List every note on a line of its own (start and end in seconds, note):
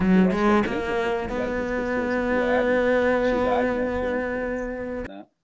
0.00 0.31 F#3
0.31 0.63 G#3
0.66 1.29 A#3
1.29 5.04 B3